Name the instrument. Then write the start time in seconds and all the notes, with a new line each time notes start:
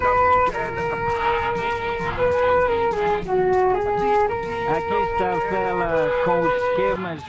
flute
0.00 B4
0.53 A#4
2.17 B4
2.68 A#4
2.91 G#4
3.25 F#4
3.74 G#4
4.28 A#4
5.89 B4